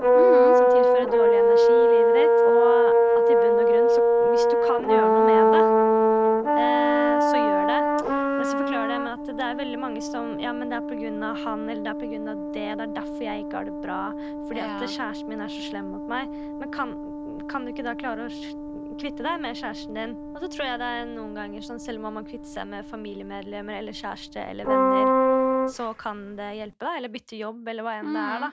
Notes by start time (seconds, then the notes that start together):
0.00 B3
1.08 A#3
4.84 A3
6.44 D4
8.06 C#4
9.10 D4
24.65 C4